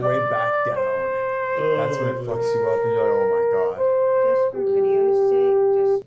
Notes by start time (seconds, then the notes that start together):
0.01 D5
0.75 C5
2.27 A#4
3.76 C5
4.53 G4